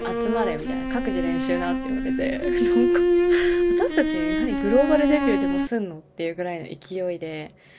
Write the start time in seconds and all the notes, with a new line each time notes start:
0.00 A#3
0.64 C4
2.41 F4
3.90 D#4
4.48 C#4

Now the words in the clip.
集まれみたいな各自練習なって言われて なんか私たち何グローバルデビューでもすんのっていうぐらいの勢いで